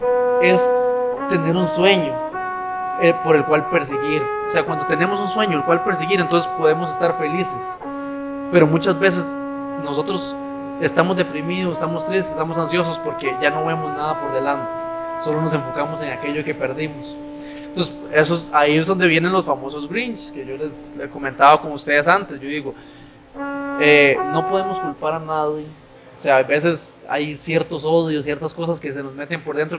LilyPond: \new Staff \with { instrumentName = "trombone" } { \time 4/4 \tempo 4 = 77 b4. cis'8 dis'4 fis'4~ | fis'4 gis'4 fis'2~ | fis'2 cis'2~ | cis'2. dis'4 |
e'4 fis'4 e'2~ | e'4 d'2.~ | d'1~ | d'2 cis'4 fis'4 | }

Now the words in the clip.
es tener un sueño eh, por el cual perseguir. O sea, cuando tenemos un sueño el cual perseguir, entonces podemos estar felices. Pero muchas veces nosotros estamos deprimidos, estamos tristes, estamos ansiosos porque ya no vemos nada por delante. Solo nos enfocamos en aquello que perdimos. Entonces, ahí es donde vienen los famosos Grinch, que yo les, les comentaba con ustedes antes. Yo digo, eh, no podemos culpar a nadie. O sea, a veces hay ciertos odios, ciertas cosas que se nos meten por dentro